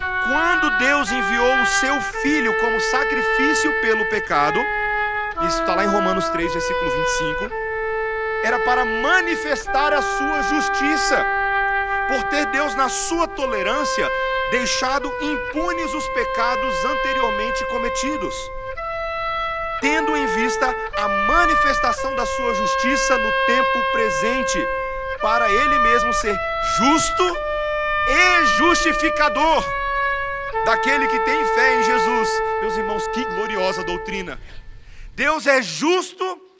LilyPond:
\new Staff \with { instrumentName = "oboe" } { \time 4/4 \tempo 4 = 56 fis'4 g'4 a'2 | gis'4 e'4 b'4 a'4~ | a'4 g'2.~ | g'8 c''4. b'8 c''4.~ |
c''4. e''4 a'4 d''8~ | d''8 c''2. d''8~ | d''8 e''4 d''2 cis''8~ | cis''8 a'2.~ a'8 | }